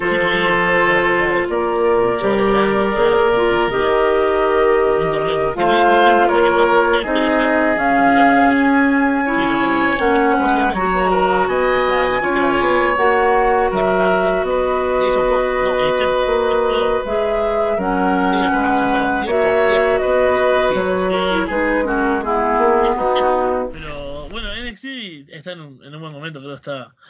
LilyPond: <<
  \new Staff \with { instrumentName = "flute" } { \time 4/4 \tempo 4 = 81 c''2 d''2~ | d''4 dis''2~ dis''8 f''8~ | f''8 cis''4 dis''4 f''4 gis''8~ | gis''4. fis''4 ais''4 gis''8~ |
gis''4. fis''4 e''4 dis''8~ | dis''2. e''4 | fis''2 e''4 dis''4 | cis''4 b'8 ais'8 gis'4 fis'4 | }
  \new Staff \with { instrumentName = "oboe" } { \time 4/4 a'2 ais'2~ | ais'2.~ ais'8 c''8~ | c''8 ais'4 gis'2~ gis'8~ | gis'8 cis''4. b'8 cis''8 ais'8 dis''8~ |
dis''8 cis''2 ais'4 b'8~ | b'1 | ais'4 b'4 cis''4 b'4~ | b'8 ais'8 gis'8 fis'8 e'4 dis'4 | }
  \new Staff \with { instrumentName = "clarinet" } { \time 4/4 f'2. g'4 | gis'8 f'8 g'2~ g'8 f'8~ | f'4. dis'4 cis'4.~ | cis'8 e'4 cis'4 fis'4.~ |
fis'8 f'4 fis'2~ fis'8~ | fis'2. gis'4 | cis'2 fis'2~ | fis'8. e'16 dis'8 cis'8 b2 | }
  \new Staff \with { instrumentName = "bassoon" } { \time 4/4 f2 ais4 g4 | ais4 dis2~ dis8 a8~ | a8 ais4 c'4 cis'4.~ | cis'4. ais8 gis8 fis4 b8~ |
b8 cis'8 b8 ais4 fis4 b8~ | b2 ais4 gis4 | fis4 gis4 ais4 b4 | fis4 gis4. ais8 b4 | }
>>